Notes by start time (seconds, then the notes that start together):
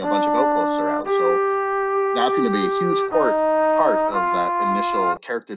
0.02 D4
1.05 G4
3.11 D#4
4.13 F4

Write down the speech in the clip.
a bunch of outposts around. So that's going to be a huge part part of that initial character